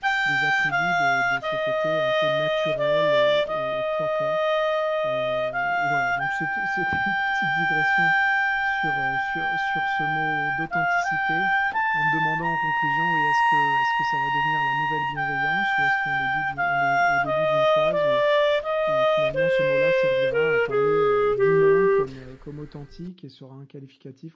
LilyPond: \new Staff \with { instrumentName = "clarinet" } { \time 4/4 \tempo 4 = 87 g''4 f''4 dis''2 | d''4 dis''2. | f''4 g''2.~ | g''2.~ g''8 f''8 |
g''4 a''4 ais''2~ | ais''2 g''2 | f''4 dis''4 d''4 dis''4 | c''4. ais'8 gis'4 g'4 | }